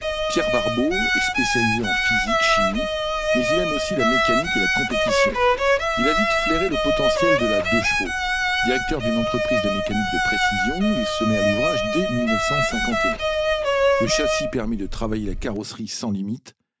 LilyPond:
\new Staff \with { instrumentName = "violin" } { \time 4/4 \tempo 4 = 132 dis''2 fis''4 gis''4 | fis''4 e''4 dis''2~ | dis''8. e''4 fis''4 dis''8 cis''8 b'16~ | b'16 cis''8 e''2 dis''4 cis''16~ |
cis''16 dis''8 e''8 gis''8 fis''2 dis''16~ | dis''4.~ dis''16 fis''2 dis''16~ | dis''2. e''4 | fis''8 e''8 dis''4 cis''4 dis''4 | }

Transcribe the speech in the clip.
Pierre Barbeau est spécialisé en physique, chimie, mais il aime aussi la mécanique et la compétition. Il a vite flairé le potentiel de la deux chevaux. Directeur d'une entreprise de mécanique de précision, il se met à l'ouvrage dès 1951. Le châssis permet de travailler la carrosserie sans limite.